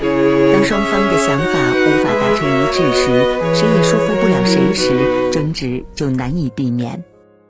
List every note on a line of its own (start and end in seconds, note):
0.00 0.68 C#3
0.00 0.70 E4
0.00 0.68 G#4
0.00 0.69 C#5
0.69 1.38 C#4
0.69 1.38 G#4
0.69 1.71 C#5
0.69 1.36 E5
1.36 2.06 D#4
1.36 2.06 F#4
1.36 2.05 F#5
1.71 2.39 B4
2.06 2.40 G#3
2.06 2.39 G#4
2.06 2.73 E5
2.39 2.74 A#3
2.39 3.39 F#4
2.39 3.09 C#5
2.73 3.40 B3
2.73 3.41 D#5
3.09 4.10 B4
3.39 4.08 E3
3.39 4.07 G#4
3.39 4.78 C#5
4.08 4.76 F#3
4.08 4.42 F#4
4.08 4.76 A#4
4.46 4.74 E4
4.74 5.45 B2
4.74 5.43 D#4
4.74 5.44 F#4
4.74 5.46 B4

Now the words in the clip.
当双方的想法无法达成一致时，谁也说服不了谁时，争执就难以避免。